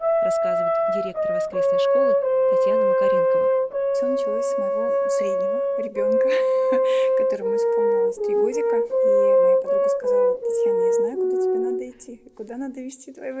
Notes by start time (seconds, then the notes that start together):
0.00 E5
1.14 D#5
1.52 C#5
2.22 C5
3.70 C#5
5.94 C5
7.40 A#4
8.16 G#4
8.51 A#4
8.90 C5
9.64 C#5
10.02 B4
10.42 A#4
11.13 F#4